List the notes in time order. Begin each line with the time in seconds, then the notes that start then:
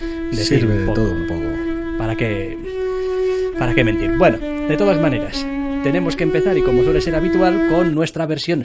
0.00 E4
2.64 F#4
3.54 E4
4.40 D4
5.32 C#4
6.17 F#4
7.04 E4